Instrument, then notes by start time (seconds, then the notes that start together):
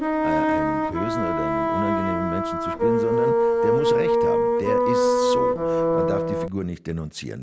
bassoon
0.00 D#4
0.93 E4
2.78 A#3
4.62 B3
5.54 E3